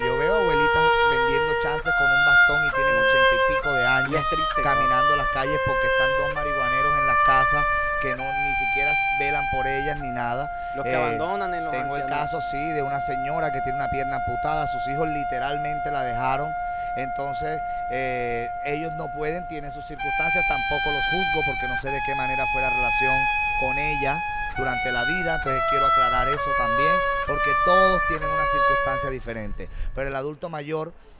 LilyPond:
\new Staff \with { instrumentName = "oboe" } { \time 4/4 \tempo 4 = 66 ais'2 f''4 c''4 | f''8 dis''8 d''4 c''4 d''4~ | d''4 g''2 f''4~ | f''1~ |
f''1~ | f''2 g''2 | gis''2. fis''4 | e''4 cis''4 d''4 cis''4 | }